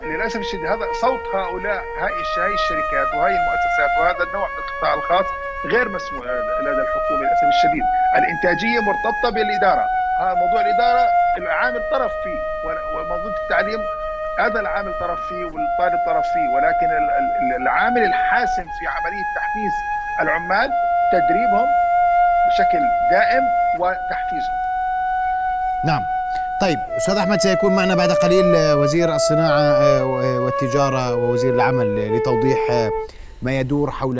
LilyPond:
\new Staff \with { instrumentName = "flute" } { \time 4/4 \tempo 4 = 58 ais'2 dis''4 f''4 | cis''2 dis''4 f''8 fis''8 | gis''4 fis''4 f''4 dis''4~ | dis''2. f''4~ |
f''4 fis''4 gis''2 | f''2. fis''4~ | fis''2 e''4 d''4 | e''8 d''8 cis''4 b'4 a'4 | }